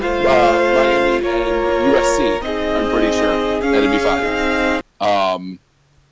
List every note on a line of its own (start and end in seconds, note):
0.00 1.22 A3
0.00 2.40 F4
0.00 1.20 C5
0.00 1.21 F5
1.22 2.41 A#3
1.22 2.44 A#4
1.22 2.41 C#5
2.41 3.61 C4
2.41 3.61 D#4
2.41 4.81 G#4
2.41 3.61 D#5
3.61 4.21 C#4
3.61 4.81 F5
4.23 4.81 C4
4.23 4.81 D#4